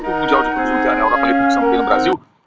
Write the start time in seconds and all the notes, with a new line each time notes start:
0.00 D#4 A#4 F#5
0.55 C4 G#4
1.07 C#4 F5
1.59 A#3 A#4 F#5
1.87 C4 D#4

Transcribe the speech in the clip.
que o Mundial de Clubes não tenha na Europa a repercussão que tem no Brasil,